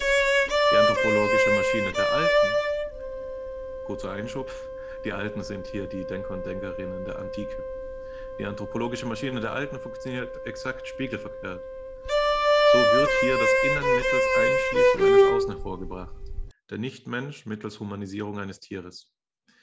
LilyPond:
\new Staff \with { instrumentName = "violin" } { \time 4/4 \tempo 4 = 124 cis''4 d''4 c''2 | d''2 c''2~ | c''1~ | c''1~ |
c''1~ | c''1~ | c''4 d''2 c''4~ | c''8 b'8 c''4. b'8 g'4 | }